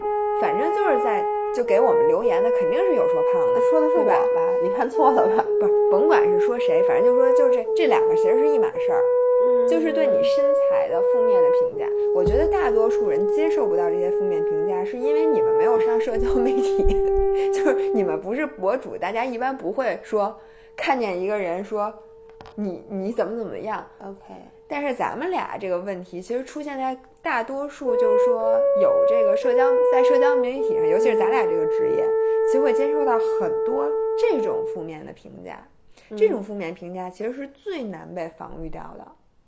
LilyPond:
\new Staff \with { instrumentName = "horn" } { \time 4/4 \tempo 4 = 55 gis'4. ais'8 b'2~ | b'8 a'8 gis'4 b'4 a'4 | b'4 cis''4 b'8. gis'4~ gis'16~ | gis'4.~ gis'16 a'4 g'4~ g'16~ |
g'8. a'2.~ a'16~ | a'1~ | a'4. b'8 cis''4 b'4 | a'1 | }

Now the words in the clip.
反正就是在就给我们留言的肯定是有说胖的，说的是我吧？吧？你看错了吧？不是，甭管是说谁，反正就说就是这这两个其实是一码事儿。嗯，就是对你身材的负面的评价，我觉得大多数人接受不到这些负面评价，是因为你们没有上社交媒体，就是你们不是博主，大家一般不会说看见一个人说你你怎么怎么样。OK，但是咱们俩这个问题，其实出现在大多数就是说有这个社交在社交媒体上，尤其是咱俩这个职业，其实会接受到很多这种负面的评价。这种负面评价其实是最难被防御掉的。